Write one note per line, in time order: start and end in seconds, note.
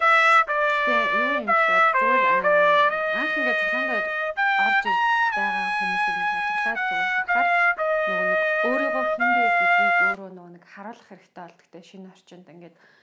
0.00 0.47 E5
0.47 1.44 D5
1.46 1.93 E5
1.93 2.41 C5
2.42 2.90 D5
2.90 4.35 D#5
4.35 4.84 G5
4.84 5.31 A#5
5.31 6.75 G#5
6.75 7.23 F#5
7.27 7.76 F5
7.77 9.19 D#5
9.19 10.15 F5